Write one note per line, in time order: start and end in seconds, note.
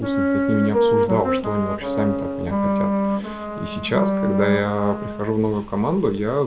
0.00 0.71 C#4
0.72 1.07 A#3
1.07 1.23 F#3
1.23 1.41 C4
1.42 1.78 G#3
1.79 2.49 C#3
2.49 3.20 G3
3.22 3.93 G#3
3.93 4.61 G3
4.61 5.33 G#3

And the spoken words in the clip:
устных. Я с ними не обсуждал, что они вообще сами-то от меня хотят. И сейчас, когда я прихожу в новую команду, я